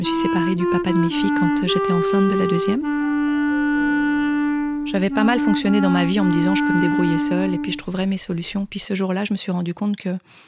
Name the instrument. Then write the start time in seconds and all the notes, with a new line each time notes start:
clarinet
0.00 E4
0.56 F4
0.83 E4
1.09 D4
1.65 G4
2.80 D4
5.06 C#4
5.32 D4
5.59 C#4
6.14 D4